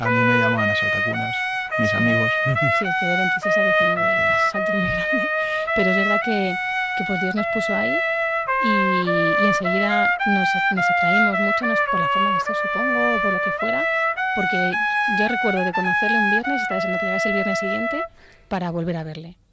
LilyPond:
\new Staff \with { instrumentName = "trumpet" } { \time 4/4 \tempo 4 = 106 b'4 dis''4 fis''4 dis''4~ | dis''8 e''8 fis''4 dis''4 e''4 | dis''2 e''4 fis''4~ | fis''4 e''2 c''4 |
d''4 e''8 f''8 g''4 f''4 | e''8 d''8 cis''4 d''2 | e''4 fis''4 gis''4 fis''8 gis''16 a''16 | gis''4 fis''8 e''2~ e''8 | }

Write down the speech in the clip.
A mí me llamaban a saltacunas, mis amigos. Sí, es que de 26 a 19 el salto es muy grande. Pero es verdad que, que pues Dios nos puso ahí y, y enseguida nos, nos atraímos mucho nos- por la forma de ser, supongo, o por lo que fuera, porque yo recuerdo de conocerle un viernes y estaba deseando que llegase el viernes siguiente para volver a verle,